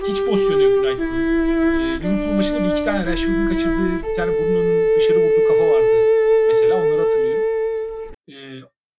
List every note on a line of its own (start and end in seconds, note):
0.00 0.98 G4
0.98 2.00 E4
2.02 3.03 D4
3.04 4.03 E4
4.03 8.09 A4